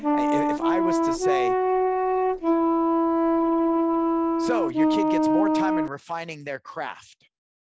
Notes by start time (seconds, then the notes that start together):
0.00 D4
0.57 E4
1.17 F#4
2.37 E4
4.71 D#4